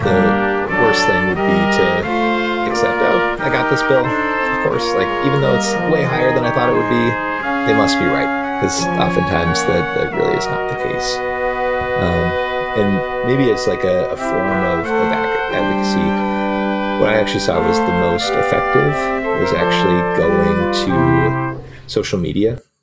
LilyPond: <<
  \new Staff \with { instrumentName = "trumpet" } { \time 4/4 \tempo 4 = 89 g'4 d''4 dis''4 f''4 | d''4 ais'4 c''4 cis''4 | dis''4. cis''8 c''4 f''4~ | f''8 fis''8 gis''4 fis''4 e''8 dis''8~ |
dis''1~ | dis''4 e''4 fis''4 g''4~ | g''2 f''2 | e''4 d''2 c''4 | }
  \new Staff \with { instrumentName = "oboe" } { \time 4/4 d'4 a'4 ais'4 c''4 | ais'4 g'4 a'4 ais'4~ | ais'4 gis'8 g'8 gis'2~ | gis'4 cis''2 ais'4 |
b'1~ | b'4 g'4 c''2 | b'2 c''4 d''4~ | d''8 c''4. b'4 g'4 | }
  \new Staff \with { instrumentName = "saxophone" } { \time 4/4 ais4 d'4 g'4 f'4~ | f'4 dis'2 f'4 | ais4 dis'2 cis'4~ | cis'2. fis'4~ |
fis'1~ | fis'4 e'4 a'4 d'4~ | d'2 a'4 g'4~ | g'8 a'16 ais'16 a'4 g'8 f'8 e'4 | }
  \new Staff \with { instrumentName = "double bass" } { \time 4/4 g4 fis4 g4 a4 | ais4 dis'4 d'8 c'8 ais8 gis8 | g8 f8 dis4 gis4 cis'4~ | cis'4 f4 ais4 fis4 |
b1~ | b4 c'8 b8 a4 g4~ | g2 a4 b4 | c'4 f4 g4 c4 | }
>>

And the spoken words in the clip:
the worst thing would be to accept, oh, I got this bill. Of course, like even though it's way higher than I thought it would be, they must be right because oftentimes that that really is not the case. Um, and maybe it's like a, a form of of advocacy. What I actually saw was the most effective was actually going to social media.